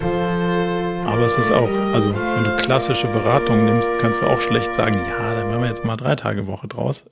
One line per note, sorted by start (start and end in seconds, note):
0.00 1.06 F3
0.00 1.59 F4
0.00 1.05 A4
0.00 1.07 C5
1.06 1.32 A#3
1.06 2.12 A#4
1.06 1.62 D5
1.37 1.61 A3
1.60 2.15 G3
1.60 2.13 G4
1.60 2.14 D#5
2.12 2.68 A3
2.12 5.88 F4
2.12 2.66 C5
2.12 2.68 F5
2.68 5.89 A#3
2.68 5.89 A#4
2.68 5.89 D5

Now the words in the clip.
aber es ist auch, also wenn du klassische Beratung nimmst, kannst du auch schlecht sagen, ja, dann machen wir jetzt mal drei Tage Woche draus.